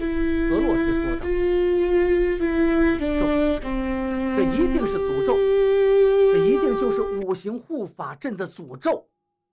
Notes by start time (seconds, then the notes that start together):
0.00 E4
1.23 F4
2.39 E4
2.99 D4
3.62 C4
4.79 G4